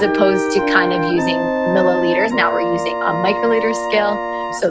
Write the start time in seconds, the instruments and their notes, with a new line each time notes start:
0.00 tuba D#4, trombone G4, horn A#4, trumpet G5
0.56 tuba D4, trombone F4
1.15 tuba C4, trombone D#4, horn C5, trumpet A5
2.30 tuba A#3, trombone F4, horn D5, trumpet A#5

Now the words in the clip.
opposed to kind of using milliliters. Now we're using a microliter scale. So